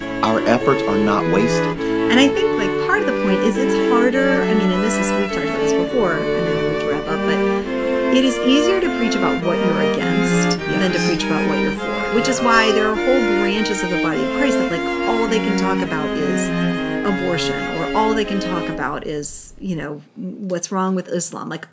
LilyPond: <<
  \new Staff \with { instrumentName = "violin" } { \time 4/4 \tempo 4 = 102 cis''2 b'4 a'4~ | a'4 b'4 a'4 d''8 e''8~ | e''4. d''2~ d''8~ | d''4 c''4 d''4 f''4 |
dis''4 f''4 g''4 gis''8 g''8 | f''4 dis''4 f''4 g''4 | f''2~ f''8. fis''16 dis''4~ | dis''4 f''2 dis''4 | }
  \new Staff \with { instrumentName = "violin" } { \time 4/4 e'4 a'4 gis'4 e'4 | fis'4 g'4 e'4 a'4 | b'4 a'4 fis'2 | g'4 f'2. |
ais'4 gis'4 g'8 gis'8 ais'4 | c''2 ais'2 | c''4 f'4 ais'4 gis'4~ | gis'1 | }
  \new Staff \with { instrumentName = "viola" } { \time 4/4 cis'8 d'8 e'4. d'8 cis'4 | d'2 cis'4 d'4~ | d'4 cis'4 a2 | ais4 c'4 ais4 c'4 |
ais4 c'8 d'8 dis'2 | gis'4 g'4 f'4 dis'4 | c'4 cis'2 c'4~ | c'4 cis'2 dis'4 | }
  \new Staff \with { instrumentName = "cello" } { \time 4/4 a,8 b,8 cis8 d8 e4 a,4 | d4 g2 fis4 | g4 a4 d2 | g4 a4 ais4 a4 |
g4 f4 dis8 f8 g4 | gis8 ais8 c'4 d'4 dis'4 | a4 ais4 fis4 gis8 fis8 | f8 dis8 cis4 cis'4 c'4 | }
>>